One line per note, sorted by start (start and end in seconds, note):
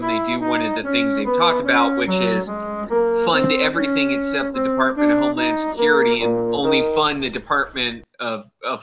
0.00 0.40 E4
0.40 0.81 D#4
0.83 1.24 C#4
1.24 1.63 B3
1.63 2.04 C#4
2.06 2.46 F#3
2.46 2.87 G#3
2.89 3.30 A#3
3.31 3.72 C4
3.73 4.53 C#4
4.53 4.94 C4
4.96 5.35 D4
5.35 5.76 D#4
5.76 6.18 A#3
6.19 6.60 A#2
6.62 7.03 D#3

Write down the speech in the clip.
and they do one of the things they've talked about which is fund everything except the Department of Homeland Security and only fund the Department of, of